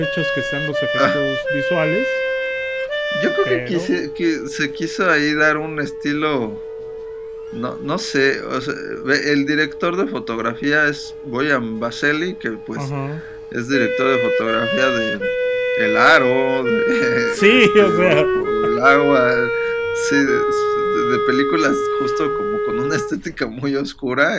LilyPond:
\new Staff \with { instrumentName = "clarinet" } { \time 4/4 \tempo 4 = 83 cis''4 d''4 c''2 | d''4 a'2.~ | a'1~ | a'1~ |
a'2. b'4 | cis''4 b'2 ais'4 | gis'4 fis'8 gis'8 ais'2 | gis'1 | }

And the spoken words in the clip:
hechos que están los efectos visuales. Yo creo Pero- que, quise- que se quiso ahí dar un estilo. No, no sé. o sea, el director de fotografía es Boyan Baseli, que pues es director de fotografía de El Aro, de, Sí, o sea. El agua. Sí, de, de películas justo como con una estética muy oscura